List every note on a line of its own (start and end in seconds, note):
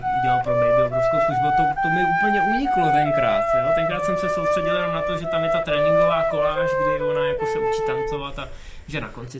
0.00 0.43 F#5
0.45 0.88 D5
0.90 1.30 E5
1.30 1.73 F#5
1.75 2.62 G5
2.62 3.05 F#5
3.05 3.90 E5
3.90 5.20 D5
5.22 5.66 E5
5.67 6.09 D5
6.09 6.31 E5
6.31 6.52 D5
6.54 6.98 C5
6.98 7.38 B4
7.38 8.25 A4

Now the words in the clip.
udělal pro Baby obrovskou službu. To, to mi úplně uniklo tenkrát. Jo? Tenkrát jsem se soustředil jenom na to, že tam je ta tréninková koláž, kdy ona jako se učí tancovat a že na konci